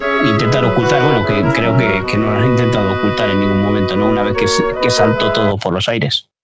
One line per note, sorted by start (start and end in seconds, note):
0.00 0.40 C#4
0.00 0.78 G#4
0.00 0.39 C#5
0.00 0.79 E5
0.41 0.61 G#3
0.41 1.43 B4
0.61 0.80 F#3
0.78 1.00 E3
0.78 1.19 F#4
0.78 1.19 F#5
1.00 1.20 D#3
1.21 1.61 C#3
1.21 1.40 G#4
1.21 2.02 E5
1.40 1.60 E4
1.40 1.53 A#4
1.53 1.62 G#4
1.62 2.01 F#3
1.62 1.82 C#4
1.62 2.02 A#4
1.82 5.14 F#4
2.01 3.92 B2
2.01 4.33 B4
2.01 4.34 D#5
3.93 4.33 B3
4.33 4.74 A#3
4.33 4.73 C#5
4.73 4.94 B3
4.73 5.52 B4
4.73 5.13 D#5
4.94 5.14 A#3
5.14 5.52 G#3
5.14 5.52 G#4
5.14 5.52 E5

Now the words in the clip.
intentar ocultar, bueno, que creo que, no lo han intentado ocultar en ningún momento, ¿no? Una vez que, que saltó todo por los aires.